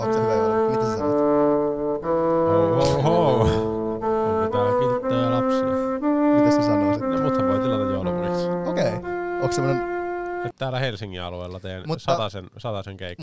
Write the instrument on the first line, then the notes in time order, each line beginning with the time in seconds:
bassoon
0.00 A3
0.98 D3
2.02 E3
3.00 A2
4.00 A3
4.50 B3
5.01 C4
6.00 D4
6.99 C4
8.01 F3
9.01 F4